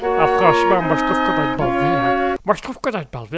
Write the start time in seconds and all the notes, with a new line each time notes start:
0.00 A#3 F#4 C#5 F#5
0.39 F4 A#5
0.77 C4 D#4 D#5 G#5
1.58 C#4 F4 C#5 F5
2.00 F#4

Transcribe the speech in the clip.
Ah, franchement, moi je trouve qu'on a de belle vie. Moi je trouve qu'on a de belle vie.